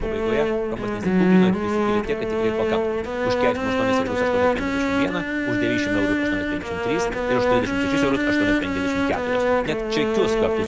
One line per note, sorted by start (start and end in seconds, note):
0.00 0.77 A3
0.77 1.03 G#3
1.04 1.53 F#3
1.53 2.04 G#3
2.05 3.04 A3
3.04 3.55 B3
3.55 4.06 C4
4.06 4.57 B3
4.58 5.08 C#4
5.08 6.61 D4
6.61 7.12 A#3
7.13 7.64 B3
7.65 8.15 C#4
8.15 8.62 D4
8.62 9.13 C#4
9.14 9.64 B3
9.66 10.66 A3